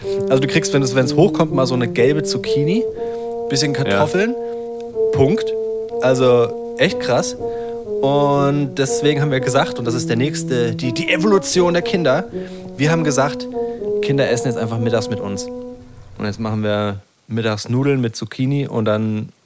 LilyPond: \new Staff \with { instrumentName = "tuba" } { \time 4/4 \tempo 4 = 122 g2 d8 dis8 f4 | g4 a4 ais2~ | ais2 a2 | ais2 b4 ais4 |
gis4 fis4 ais4 b4 | e2 e'8 dis'8 cis'8 b8 | ais4 fis4 b4. ais8 | gis4 ais4 b2 | }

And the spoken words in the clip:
Also du kriegst, wenn es wenn es hochkommt, mal so eine gelbe Zucchini, bisschen Kartoffeln, Punkt. Also echt krass. Und deswegen haben wir gesagt, und das ist der nächste, die, die Evolution der Kinder, wir haben gesagt, Kinder essen jetzt einfach mittags mit uns. Und jetzt machen wir mittags Nudeln mit Zucchini und dann